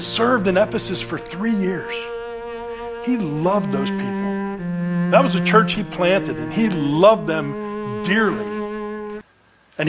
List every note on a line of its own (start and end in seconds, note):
0.00 1.14 A#2
1.14 3.42 A#3
3.42 4.57 G3
4.57 5.73 F3
5.75 6.91 D#3
6.91 9.21 G#3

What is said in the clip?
served in Ephesus for three years. He loved those people. That was a church he planted, and he loved them dearly. And